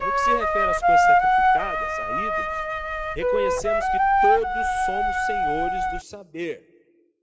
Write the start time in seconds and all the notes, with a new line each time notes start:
0.00 C#5
0.39 D#5
0.81 F5
1.20 F#5
1.58 D#5
3.20 B4
3.63 E5
3.80 F#5
3.98 G5
4.41 F#5